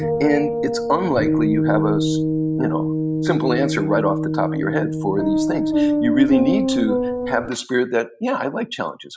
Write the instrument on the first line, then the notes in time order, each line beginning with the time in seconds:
tuba
0.00 A#3
1.17 D#3
5.17 D#4
5.71 D4
6.29 C4
6.86 B3